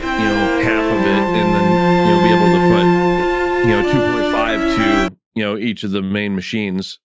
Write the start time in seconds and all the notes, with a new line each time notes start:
0.00 C4 E4 C5 G5
0.31 A#3
0.62 A3 A5
0.95 G3
1.26 F3 F4
3.21 F4
3.82 D4 D5
4.47 C#4 E4 E5
4.77 G5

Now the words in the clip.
you know half of it, and then you know be able to put you know 2.5 to you know each of the main machines.